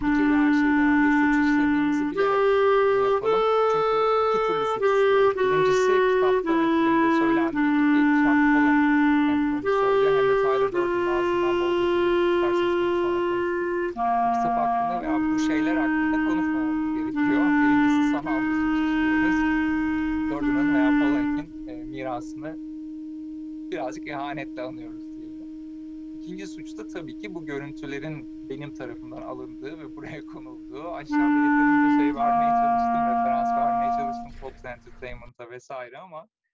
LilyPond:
\new Staff \with { instrumentName = "clarinet" } { \time 4/4 \tempo 4 = 56 d'2 g'4 a'4~ | a'8 g'8 fis'4 e'4 d'4~ | d'4 g'4 f'2~ | f'4 ais4 dis'2 |
d'4 dis'2 d'4 | dis'1~ | dis'1~ | dis'4 d'4 ais2 | }